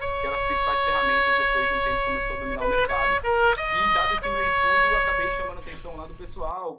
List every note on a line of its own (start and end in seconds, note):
0.00 2.58 C#5
2.60 2.87 B4
2.87 3.20 C#5
3.23 3.56 A#4
3.56 4.21 D#5
4.21 5.50 C#5